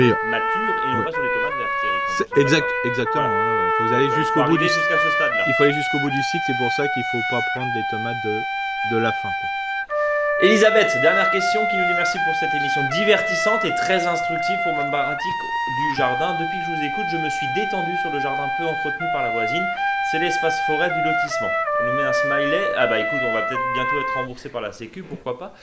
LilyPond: \new Staff \with { instrumentName = "trumpet" } { \time 4/4 \tempo 4 = 79 a'4. b'8 cis''4 b'4 | a'2 d''4 e''8 fis''8 | g''4 fis''4 g''2~ | g''4 d''4 e''4 f''4 |
g''4 e''4 f''2 | ais''4 g''2.~ | g''4 f''4 g''4. f''8 | e''8 d''4. e''4 c''4 | }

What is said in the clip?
matures, et non pas sur des tomates vertes, Eric. exact, exactement. Il hein, faut aller euh, jusqu'au bout du. jusqu'à ce stade-là. Il faut aller jusqu'au bout du cycle. C'est pour ça qu'il ne faut pas prendre des tomates de, de la fin, quoi. Elisabeth, dernière question qui nous dit merci pour cette émission divertissante et très instructive pour ma pratique du jardin. Depuis que je vous écoute, je me suis détendu sur le jardin peu entretenu par la voisine. C'est l'espace forêt du lotissement. Elle nous met un smiley. Ah bah écoute, on va peut-être bientôt être remboursé par la Sécu, pourquoi pas.